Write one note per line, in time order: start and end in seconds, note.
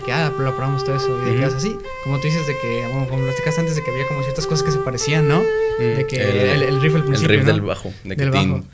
0.00 1.84 G4
1.84 3.09 C5
3.12 3.74 B4
3.75 4.38 C5
4.39 4.99 G4
4.99 6.23 A4
6.23 7.48 G4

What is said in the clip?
que, ah, lo probamos todo eso. Y de que, Ujú. o sea, sí, como tú dices, de que, bueno, como lo platicaste antes, de que había como ciertas cosas que se parecían, ¿no? Mm, de que el, el riff al el principio, riff ¿no? del bajo. De que Del tin, bajo.